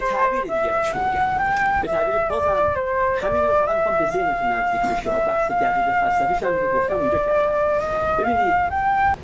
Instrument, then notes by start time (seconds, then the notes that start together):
flute
0.00 C5
0.47 E5
0.92 F#5
1.38 G5
1.85 E5
2.29 D5
2.75 C5
3.21 D5
3.66 E5
4.10 F5
5.04 E5
5.49 F5
6.43 C5
6.88 D5
7.79 D#5
8.23 F5
8.69 G5